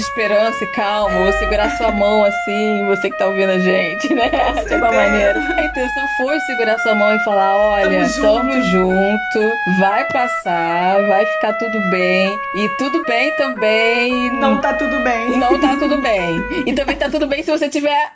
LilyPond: \new Staff \with { instrumentName = "trumpet" } { \time 4/4 \tempo 4 = 115 cis''2 dis''4 f''4~ | f''2 dis''2~ | dis''4 f''4 fis''4 gis''4 | fis''4 f''4 dis''2 |
e''4 fis''4 gis''4 e''4 | fis''8 e''16 fis''16 dis''4 e''4 dis''8 cis''8~ | cis''4 dis''4 b'4 cis''4 | dis''4 cis''2 b'4 | }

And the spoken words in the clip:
esperança e calma. Vou segurar sua mão assim, você que tá ouvindo a gente, né? De alguma maneira. A intenção foi segurar sua mão e falar: olha, tamo junto. tamo junto, vai passar, vai ficar tudo bem. E tudo bem também. Não tá tudo bem. Não tá tudo bem. E também tá tudo bem se você estiver